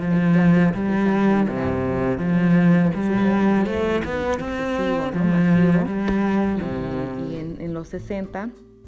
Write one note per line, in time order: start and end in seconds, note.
0.00 0.73 F3
0.74 1.47 G3
1.48 2.18 C3
2.18 2.91 F3
2.94 3.66 G3
3.66 4.02 A3
4.04 4.39 B3
4.39 5.13 C4
5.13 5.86 F3
5.86 6.59 G3
6.61 7.34 C3